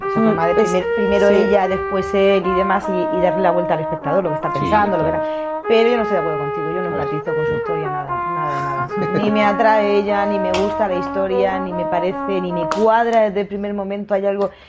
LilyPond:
\new Staff \with { instrumentName = "trombone" } { \time 4/4 \tempo 4 = 149 g'4 gis'4 ais'2 | g'2 f'4 dis'4~ | dis'2 cis'8 dis'8 f'4 | dis'2 gis'2~ |
gis'2 ais'4 gis'8 fis'8 | f'2 gis'4 cis'4~ | cis'4 dis'2 cis'4 | b8 cis'8 dis'4 cis'4 dis'4 | }